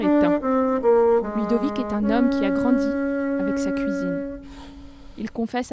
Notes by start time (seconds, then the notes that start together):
0.00 D4
0.41 C4
0.81 A#3
1.21 G#3
2.00 C#4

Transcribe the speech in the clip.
éteints. Ludovic est un homme qui a grandi avec sa cuisine. Il confesse